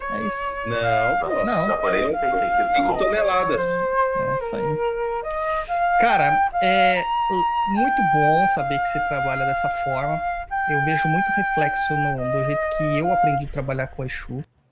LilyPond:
\new Staff \with { instrumentName = "flute" } { \time 4/4 \tempo 4 = 143 cis''2 f''4 dis''4~ | dis''4 f''2 dis''8 cis''8~ | cis''8 c''2 ais'4.~ | ais'8 dis''4 f''4 g''4 f''8~ |
f''8 ais''2 g''4.~ | g''8 f''2.~ f''8~ | f''4 g''2.~ | g''4 dis''2 f''4 | }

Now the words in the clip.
É isso. Não, pô. Não. O japonês tem 100 quilos. tá 5 bom? toneladas. É isso aí. Cara, é muito bom saber que você trabalha dessa forma. Eu vejo muito reflexo no, do jeito que eu aprendi a trabalhar com Exu.